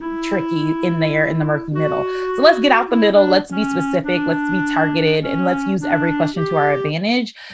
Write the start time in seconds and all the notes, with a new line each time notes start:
0.00 E4
1.72 F#4
2.88 E4
3.13 D4
3.49 C#4
4.02 D4
5.20 C#4
5.78 D4
6.34 G4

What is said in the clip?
tricky in there in the murky middle. So let's get out the middle. Let's be specific. Let's be targeted and let's use every question to our advantage